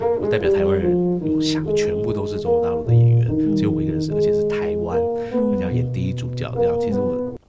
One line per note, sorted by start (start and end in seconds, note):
0.00 0.19 A#3
0.21 0.42 G#3
0.42 0.82 G3
0.82 1.20 F3
1.20 1.61 D#3
1.66 2.44 G#3
2.44 2.85 A#3
2.86 3.27 A#2
3.28 4.09 D#3
4.09 4.91 G#3
4.91 5.31 A#3
5.31 5.70 B3
5.70 6.52 B2
6.55 6.91 A#3
6.91 7.32 B3